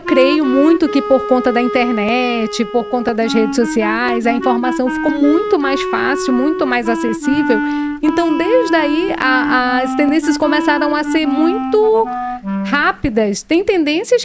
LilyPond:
\new Staff \with { instrumentName = "clarinet" } { \time 4/4 \tempo 4 = 150 f'4 fis'4 gis'2~ | gis'1 | cis'4 dis'8 e'8 fis'8 cis'8 fis'8 e'8 | dis'4 gis'4 fis'2~ |
fis'4 e'4 d'2 | e'2. d'4 | c'4. d'8 e'4. d'8 | c'4. b16 a16 b4 g4 | }